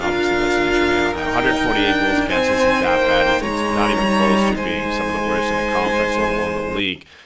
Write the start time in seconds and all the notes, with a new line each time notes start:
0.00 D4 F4 A#4 F5
1.14 D#4 G5
1.73 D4
2.28 C4 C5 G#5
2.84 A#3 G5
3.40 G#3 C#5 A#5
3.98 G3
4.54 G#3 C5 G#5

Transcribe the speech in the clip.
Obviously, that's an issue in Anaheim. 148 goals against isn't that bad. It's, it's not even close to being some of the worst in the conference, let alone the league.